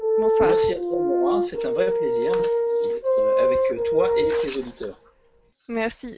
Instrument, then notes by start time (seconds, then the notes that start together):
horn
0.00 A4
0.75 F4
1.54 A#4
3.03 C5
3.76 A#4